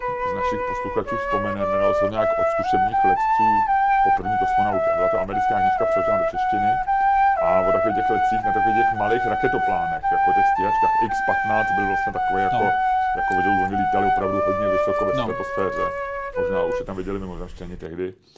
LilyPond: \new Staff \with { instrumentName = "flute" } { \time 4/4 \tempo 4 = 114 b'2 cis''4 d''4 | e''4 fis''8 g''8 a''4 g''4 | fis''4 e''4 fis''4 e''4 | fis''4 g''4 e''4 fis''4 |
g''4 fis''2 g''4 | a''4 g''2 fis''4~ | fis''4 g''4 fis''4 d''4~ | d''4 cis''2 b'4 | }